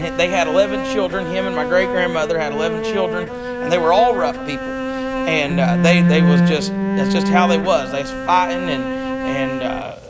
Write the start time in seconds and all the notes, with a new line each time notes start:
0.00 C4
1.11 B3
2.19 A3
3.27 B3
4.34 C4
5.49 F3
6.55 G3
7.65 C4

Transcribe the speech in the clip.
he- they had 11 children. Him and my great grandmother had 11 children, and they were all rough people. And uh, they they was just that's just how they was. They was fighting and and uh,